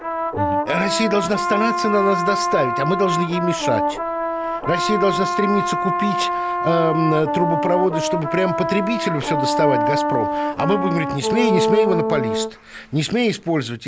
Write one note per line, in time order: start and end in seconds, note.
0.00 0.33 E4
0.35 0.66 D4
0.66 1.32 E4
1.32 3.30 F4
3.31 3.60 E4
3.60 3.93 D4
3.97 4.63 E4
4.64 7.23 F4
7.23 7.89 D4
7.90 8.23 D#4
8.23 9.22 E4
9.25 10.56 D4
10.56 11.20 C#4
11.20 12.52 A3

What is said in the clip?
Угу. Россия должна стараться на нас доставить, а мы должны ей мешать. Россия должна стремиться купить э, трубопроводы, чтобы прямо потребителю все доставать, «Газпром». А мы будем говорить, не смей, не смей, монополист, не смей использовать.